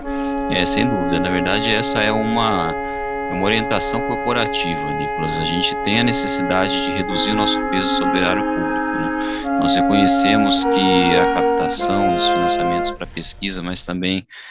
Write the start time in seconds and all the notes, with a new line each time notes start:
0.00 C#4 G#4 F5
2.35 C#3
5.88 C#4
7.06 C4 D#4 G#5
7.66 C#4
8.24 D#4
9.40 C#4 F5
10.58 A#3 A#4 F#5
11.76 G#3 F4 C5 F5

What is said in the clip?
É, sem dúvida. Na verdade, essa é uma é uma orientação corporativa, Nicolas. A gente tem a necessidade de reduzir o nosso peso sobre o erário público. Né? Nós reconhecemos que a captação e os financiamentos para pesquisa, mas também